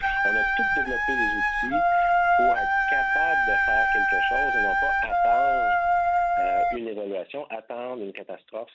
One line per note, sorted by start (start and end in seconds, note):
0.01 0.85 G5
0.85 1.69 G#5
1.70 2.54 F5
2.54 5.08 G5
5.08 6.76 F5